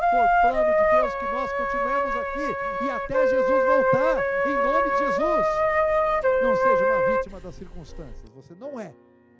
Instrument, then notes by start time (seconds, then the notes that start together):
flute
0.00 F5
0.53 D#5
1.02 C#5
3.13 C5
4.16 C#5
5.18 D#5
6.23 C5